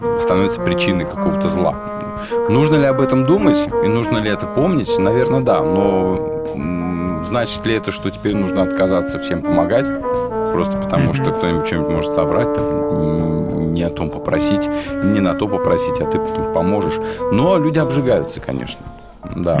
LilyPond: \new Staff \with { instrumentName = "bassoon" } { \time 4/4 \tempo 4 = 105 ais4 f4 g4 gis4 | ais4 c'4 d'8 ais8 dis'8 gis8~ | gis8 ais4 dis2 gis8~ | gis2~ gis8 cis'4.~ |
cis'8 d'8 cis'8 b8 a8 g4 a8~ | a8 d2.~ d8~ | d4 d'4 cis'4 b4 | a2 b4 e4 | }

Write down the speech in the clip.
становится причиной какого-то зла. Нужно ли об этом думать и нужно ли это помнить? Наверное, да. Но значит ли это, что теперь нужно отказаться всем помогать? Просто потому, Мгм. что кто-нибудь что-нибудь может соврать, там, не о том попросить, не на то попросить, а ты потом поможешь. Но люди обжигаются, конечно. Да.